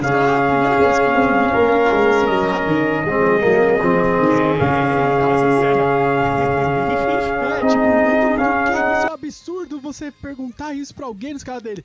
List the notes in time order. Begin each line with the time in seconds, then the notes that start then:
0.00 C#3 C#4 G#4 F5
0.78 C#4
1.14 C4
1.53 A#3 A#4
1.91 G#3
2.26 F#3 D#5
2.66 D#3
3.04 G#3 C4 G#4
3.40 F#3 A#3
3.82 F3 C4
4.18 D#3
4.57 C#3 C#4 F5
6.87 C#4
7.60 C4 D#4 D#5
8.37 C#4 F5
8.72 D#4 F#5